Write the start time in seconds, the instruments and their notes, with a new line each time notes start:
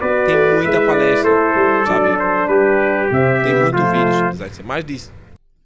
0.00 tuba B3, horn F#4, trumpet B4 D5
0.31 tuba A3
0.64 tuba G#3, horn E4, trumpet E5
0.92 trumpet D5
1.23 tuba A3, trumpet A4 C5
1.55 tuba G3
1.85 tuba F#3, horn D4, trumpet D5
2.19 trumpet C5
2.47 tuba G3, trumpet G4 B4
3.10 tuba C3, horn C4, trumpet E5
3.42 horn B3
3.72 tuba F3, horn A3, trumpet F4 C5